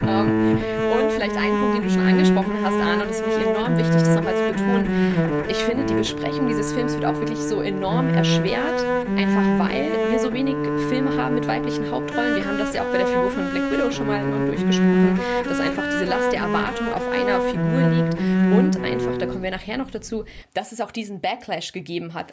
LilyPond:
\new Staff \with { instrumentName = "cello" } { \time 4/4 \tempo 4 = 99 a,4 a4 gis4 fis4 | gis4 a4 e4 a8 g8 | fis8 e16 d16 a8 a,8 d2~ | d4 e4 b4 g4 |
a4 d2. | d'8 cis'8 b4 cis'4 cis4 | fis4 b8 cis'8 d'8 b8 gis8 ais8 | b4 e4 fis4 b,4 | }